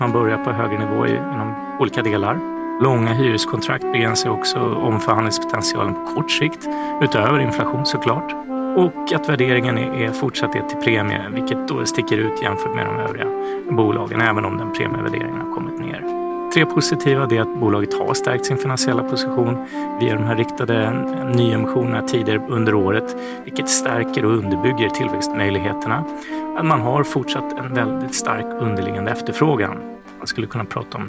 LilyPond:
\new Staff \with { instrumentName = "saxophone" } { \time 4/4 \tempo 4 = 64 cis'2 e'2 | fis'4 e'2 d'4~ | d'4 c'8 d'8 c'4 d'4 | c'8 e'8 a'4 g'8 f'8 e'4~ |
e'4 f'2 g'4 | c'4 d'4 c'2 | b4 c'4 d'2 | dis'4 d'8 c'8 ais2 | }